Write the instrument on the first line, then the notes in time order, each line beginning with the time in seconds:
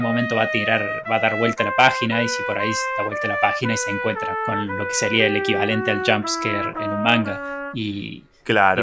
trumpet
0.00 D#5
1.04 E5
1.57 C5
2.10 B4
2.58 C5
3.10 D5
3.63 B4
4.14 A4
4.68 B4
5.19 G4
5.69 F#4
6.22 E4
6.75 D#4
7.24 C#4